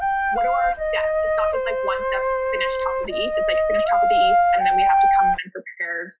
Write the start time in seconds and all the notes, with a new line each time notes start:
0.00 G5
0.35 F5
0.77 D#5
1.52 C5
3.08 D#5
3.85 F5
4.58 G5